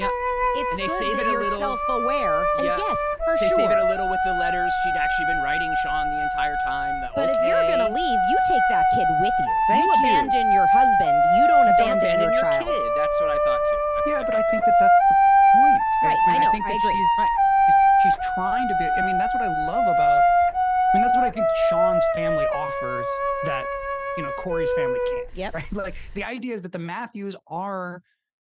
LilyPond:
\new Staff \with { instrumentName = "flute" } { \time 4/4 \tempo 4 = 76 b'4 cis''4 d''2 | e''4 fis''2.~ | fis''4 e''4 fis''2 | a''4 g''4 f''4 e''4 |
d''2 e''8 f''8 g''4 | a''4 ais''4 g''4 fis''4~ | fis''4 f''4 fis''4 e''4 | dis''8 cis''2~ cis''8 b'4 | }